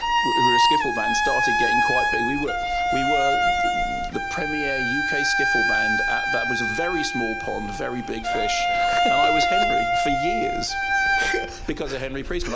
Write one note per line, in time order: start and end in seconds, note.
0.00 0.81 A#5
0.81 2.45 G#5
2.47 4.11 F5
4.12 8.23 G5
8.23 10.67 F5
10.67 11.50 G5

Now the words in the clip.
who were a skiffle band, started getting quite big. We were we were the premier UK skiffle band at that was a very small pond, very big fish, and I was Henry for years because of Henry Priestman.